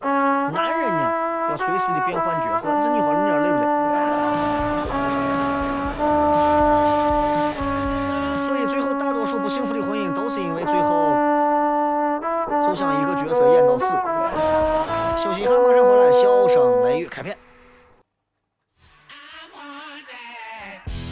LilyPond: \new Staff \with { instrumentName = "trombone" } { \time 4/4 \tempo 4 = 113 cis'4 e'2 fis'4 | e'4 d'2.~ | d'4~ d'16 cis'2 d'8.~ | d'2~ d'16 cis'4.~ cis'16~ |
cis'1 | d'2. e'8 d'8 | cis'4 b4 fis'8 e'8 dis'4 | e'4 b2. | }